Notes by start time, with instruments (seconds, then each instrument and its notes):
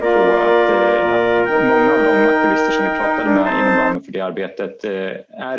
0.00 bassoon A#3, saxophone F4, trumpet A#4, clarinet D5
1.01 bassoon A#2
1.45 bassoon D#3, saxophone D#4, clarinet G5
2.97 bassoon D#4
3.24 bassoon D4
3.44 bassoon C4, trumpet C5, clarinet A5